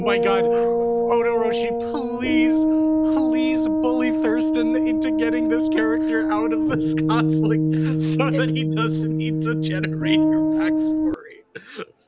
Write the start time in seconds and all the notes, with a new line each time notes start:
0.00 A#3
2.24 D#4
6.69 D#3
10.00 D#4